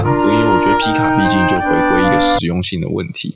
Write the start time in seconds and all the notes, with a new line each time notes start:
0.00 D4 F4 A#4 A#5
0.80 D#4 G5
1.23 C5
1.59 B3 D4 D5
2.02 F5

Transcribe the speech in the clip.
因为我觉得皮卡毕竟就回归一个实用性的问题。